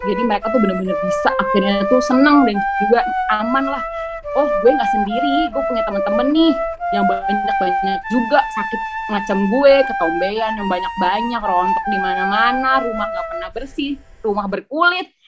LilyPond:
\new Staff \with { instrumentName = "flute" } { \time 4/4 \tempo 4 = 142 b'4 e''4 d''4 c''4 | d''4 e''8 f''8 g''4 fis''4 | e''2 d''4 g''4 | f''4 e''4 d''4 e''4 |
f''4 g''2 a''4~ | a''2. g''4~ | g''8 a''8 ais''2 a''4 | g''2 e''2 | }